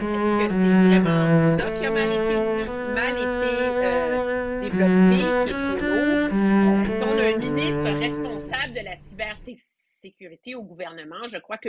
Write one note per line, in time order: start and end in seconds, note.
0.00 0.50 G#3
0.50 1.04 F#3
1.04 1.58 E3
1.61 2.66 A3
2.66 4.69 B3
4.71 5.20 F#3
5.20 5.47 B3
5.50 5.77 C#4
5.79 6.30 D4
6.30 6.84 G3
6.87 7.39 A3
7.39 8.47 D3